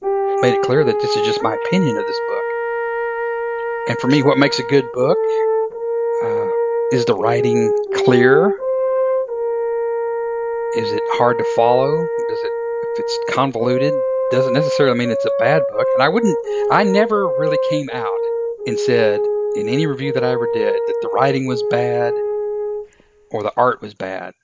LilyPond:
\new Staff \with { instrumentName = "horn" } { \time 4/4 \tempo 4 = 84 g'4 gis'4 ais'2~ | ais'2. a'4 | ais'2 gis'4 g'4 | c''4 ais'2.~ |
ais'2. c''4~ | c''4 cis''4 c''8 ais'8 gis'8 ais'8 | c''4 ais'4 gis'2 | ais'2 gis'2 | }